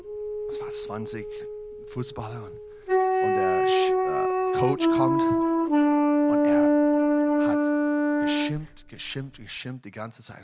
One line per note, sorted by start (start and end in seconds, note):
0.00 2.84 G#4
2.84 4.74 F#4
4.76 5.68 E4
5.68 8.53 D4